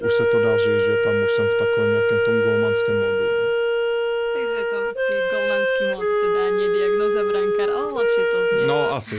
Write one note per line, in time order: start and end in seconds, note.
0.00 4.95 A#4
4.95 5.95 C5
5.97 7.94 G#4
7.94 8.93 A#4